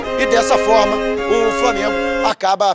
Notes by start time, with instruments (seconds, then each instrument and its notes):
0.00 cello C4, viola G#4, violin C5 D#5
1.16 cello C#4, violin C#5 F5
1.76 violin C5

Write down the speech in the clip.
E dessa forma, o Flamengo acaba